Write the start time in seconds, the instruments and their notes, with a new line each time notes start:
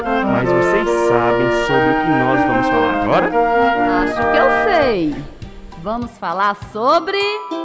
0.00 bassoon A3, clarinet C4, oboe C5, flute F5
0.21 bassoon G3, oboe A#4, flute D#5
0.42 bassoon F3, clarinet F4, oboe A4, flute D5
0.63 flute D#5
0.84 bassoon A#3, oboe A#4, flute D5
1.23 bassoon A#2
1.66 bassoon D#3, clarinet D#4, flute G5
2.08 bassoon D#4
2.31 bassoon D4
2.50 bassoon C4, oboe C5
2.71 bassoon A#3
2.87 bassoon G#3, flute F5
3.09 bassoon F3, oboe G#4, flute G5
3.21 flute G#5
3.30 bassoon A#3, oboe A#4, flute F5
3.52 clarinet C4
3.73 bassoon A#2, clarinet D4
3.93 oboe G#4
4.05 flute D#5
4.12 bassoon D#3, clarinet A#3, oboe G4